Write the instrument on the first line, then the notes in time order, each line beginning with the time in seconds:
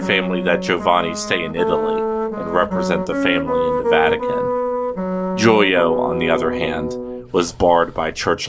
bassoon
0.00 F#3
0.78 G#3
1.55 A3
2.30 G#3
2.69 F#3
3.08 C#4
3.45 B3
3.83 A#3
4.17 B3
4.95 F#3
5.72 B2